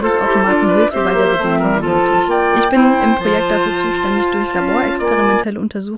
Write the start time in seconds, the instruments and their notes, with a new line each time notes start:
0.00 bassoon F4, clarinet A4, oboe A4, flute C5
0.22 bassoon E4, clarinet G4
0.44 bassoon D4, clarinet F4, flute D5
0.67 oboe B4
0.90 bassoon C4, clarinet G4, oboe C5, flute E5
1.12 bassoon A#3
1.37 bassoon A3, clarinet C4
1.59 bassoon G3, oboe A#4
1.79 bassoon F3, clarinet F4, oboe A4
1.85 flute A5
2.26 bassoon A#3, oboe D5, flute G5
2.72 bassoon C4, clarinet E4, oboe C5
3.18 bassoon F3, clarinet F4, flute A5
4.10 bassoon F4
4.55 bassoon C#4, oboe F5
4.98 bassoon A#3, oboe D5, flute G#5